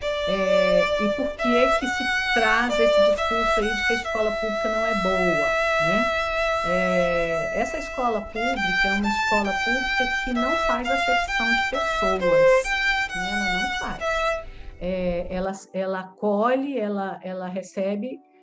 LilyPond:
\new Staff \with { instrumentName = "violin" } { \time 4/4 \tempo 4 = 133 d''2. e''4 | fis''2 d''4 e''4 | fis''4 e''2.~ | e''1~ |
e''2~ e''8 f''8 g''4 | a''4 g''2 e''4 | f''4 g''4 e''4 c''4 | g''4 fis''2 e''4 | }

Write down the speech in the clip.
é, e por que que se traz esse discurso aí de que a escola pública não é boa, né? É, essa escola pública é uma escola pública que não faz acepção de pessoas, né? ela não faz. É, ela, ela acolhe, ela, ela recebe